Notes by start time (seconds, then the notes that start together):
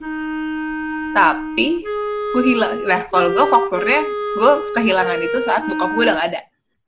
0.00 D#4
1.81 G#4
3.11 G4
3.71 G#4
4.97 A#4
5.58 D#4